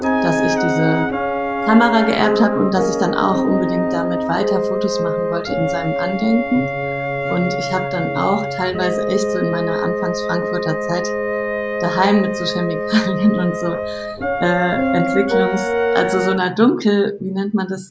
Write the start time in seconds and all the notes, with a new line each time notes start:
0.00 C4 D#4 G#4 G#5
0.57 F#5
1.10 C#4 F5
2.18 G#3 C4 D#5
2.74 A#3 C#4
3.27 C4 D#4
4.35 G#3 G#4 C5
5.44 C#4 C#5 F5
6.55 C#3
8.72 G#3 C5 D#5
14.18 C#4 C#5 F5
14.75 C4
15.27 A#3 A#4 F#5